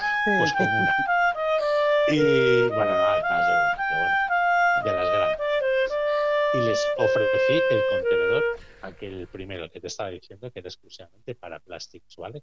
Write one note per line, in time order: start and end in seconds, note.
0.00 0.53 G#5
0.53 1.07 G5
1.07 1.33 F5
1.34 1.60 D#5
1.60 2.13 D5
2.16 2.69 A#4
2.69 3.22 D#5
3.22 3.75 F5
3.76 4.29 G5
4.29 4.82 F5
4.82 5.35 D#5
5.38 5.61 D5
5.61 5.88 C5
5.89 6.96 D5
6.96 8.02 C5
8.02 8.55 A#4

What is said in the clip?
Pues con una. Y bueno, hay más de una, pero bueno, de las grandes. Y les ofrecí el contenedor, aquel primero que te estaba diciendo, que era exclusivamente para plásticos, ¿vale?